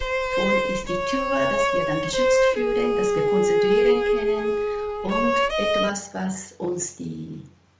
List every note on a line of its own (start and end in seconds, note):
0.00 0.84 C5
0.86 2.12 C#5
2.12 2.54 C5
2.54 5.08 G#4
5.09 5.49 C#5
5.49 5.90 D#5